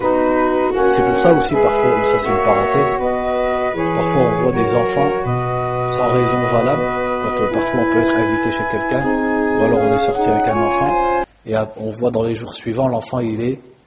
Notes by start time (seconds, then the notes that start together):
0.00 B3 D#4 F#4 B4
0.72 A#3 C#4 F#5
1.49 G#3 G#4 B4 E5
2.22 A#3 F#4 C#5
2.99 B3 B4 D#5
3.73 E3 G#4 C#5
4.49 F#3 F#4 A#4
5.23 B2 B4 D#5
6.75 B3
7.50 E4 G#5
9.00 C4 D#4 G#4
9.75 C#4 F5
10.12 D#4 F#5
10.48 F4 C#5 G#5
10.89 C5